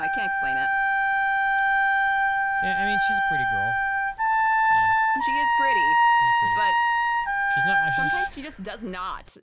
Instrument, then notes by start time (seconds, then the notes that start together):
clarinet
0.00 G5
4.17 A5
5.20 A#5
7.25 G5